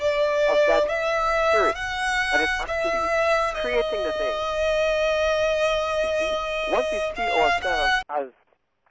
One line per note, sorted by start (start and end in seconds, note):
0.00 0.88 D5
0.88 1.75 E5
1.75 2.64 F#5
2.67 3.54 E5
3.54 7.12 D#5
7.16 7.60 F5
7.61 8.03 F#5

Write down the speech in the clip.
of that spirit that is actually creating the things. You see, once we see ourselves as